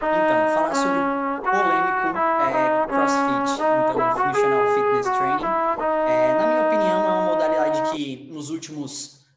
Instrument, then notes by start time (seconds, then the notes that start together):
trombone
0.01 D#4
0.70 C#4
1.45 F#4
2.15 E4
2.52 D#4
2.88 C#4
3.58 D#4
3.97 E4
4.17 F#4
4.33 G#4
5.04 F#4
5.42 E4
5.79 D#4